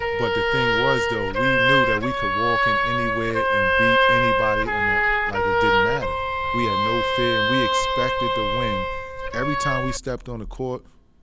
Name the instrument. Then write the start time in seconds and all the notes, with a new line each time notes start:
oboe
0.00 A#4
1.34 C5
2.01 C#5
3.33 C5
4.66 G#4
5.33 A#4
6.01 C5
9.31 C#5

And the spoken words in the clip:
but the thing was though we knew that we could walk in anywhere and beat anybody and that like it didn't matter. We had no fear and we expected to win. Every time we stepped on the court